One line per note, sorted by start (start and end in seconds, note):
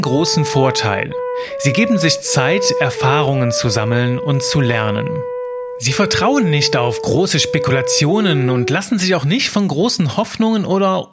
0.02 1.09 A4
1.09 1.46 B4
1.48 2.21 C#5
2.24 2.93 B4
2.93 3.30 A4
3.31 3.66 D5
3.66 5.85 B4
5.86 7.32 A4
7.34 8.05 B4
8.05 8.78 F#4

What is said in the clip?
großen Vorteil. Sie geben sich Zeit, Erfahrungen zu sammeln und zu lernen. Sie vertrauen nicht auf große Spekulationen und lassen sich auch nicht von großen Hoffnungen oder